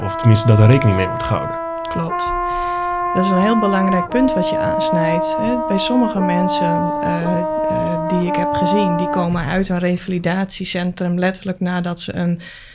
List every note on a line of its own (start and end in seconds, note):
0.00 2.07 E4
2.09 4.10 F4
4.10 6.16 D#4
6.18 7.21 D4
7.23 8.25 D#4
8.25 9.28 D4